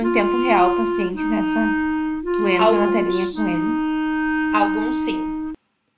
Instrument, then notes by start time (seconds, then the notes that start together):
clarinet
0.00 F4
1.13 D#4
2.22 F4
3.32 D#4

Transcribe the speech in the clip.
em tempo real o paciente nessa. Tu entra alguns. na telinha com ele. Alguns sim.